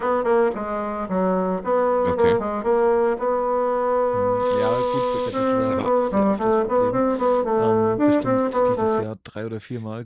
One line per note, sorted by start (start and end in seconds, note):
0.00 0.23 B3
0.23 0.50 A#3
0.54 1.08 G#3
1.08 1.61 F#3
1.64 2.16 B3
2.16 2.39 A#3
2.39 2.63 G#3
2.63 3.16 A#3
3.18 5.31 B3
5.31 5.83 C4
5.83 6.09 B3
6.11 6.37 G3
6.38 6.64 A3
6.68 6.91 B3
6.91 7.18 C4
7.18 7.44 B3
7.44 7.97 A3
7.97 8.23 D4
8.24 8.50 C4
8.51 8.76 B3
8.76 9.02 A3